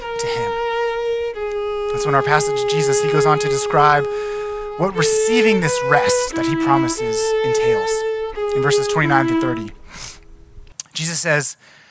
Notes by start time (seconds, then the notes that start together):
0.00 A#4
1.33 G#4
4.94 A4
5.61 B4
6.32 E4
6.96 A4
8.35 G#4
9.02 E4